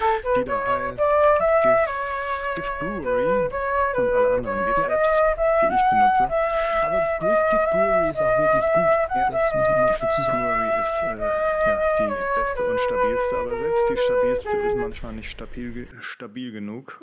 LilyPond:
\new Staff \with { instrumentName = "flute" } { \time 4/4 \tempo 4 = 129 a'8 b'8 cis''4 d''4 e''4 | cis''2~ cis''8 b'4 cis''8~ | cis''8 b'4 cis''4 dis''4 e''8~ | e''16 fis''4~ fis''16 e''2 dis''8~ |
dis''8 e''4 dis''4 e''4 fis''8 | e''8 dis''4 e''2~ e''8 | dis''2 cis''4 b'4~ | b'4 ais'4 b'4 gis'4 | }